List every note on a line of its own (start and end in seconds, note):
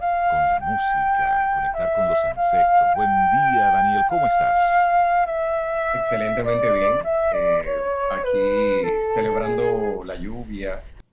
0.00 0.59 F5
0.60 1.74 G5
1.74 2.33 E5
2.35 2.94 F5
2.94 4.09 G5
4.09 5.26 F5
5.26 6.43 E5
6.44 7.02 D5
7.03 7.33 E5
7.33 7.62 D5
7.65 8.24 C#5
8.24 8.82 B4
8.83 9.41 A4
9.41 10.00 G#4